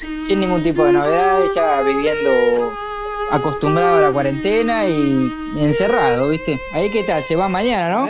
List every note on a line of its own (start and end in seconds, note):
0.02 0.75 D#4
0.75 1.01 F4
1.04 1.55 G4
1.55 2.05 G#4
2.05 2.57 A#4
2.59 3.63 G#4
3.63 4.12 G4
4.12 5.67 D#4
5.68 6.19 A#4
6.19 7.74 C5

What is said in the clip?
sin ningún tipo de novedades, ya viviendo acostumbrado a la cuarentena y encerrado, ¿viste? Ahí qué tal, se va mañana, ¿no?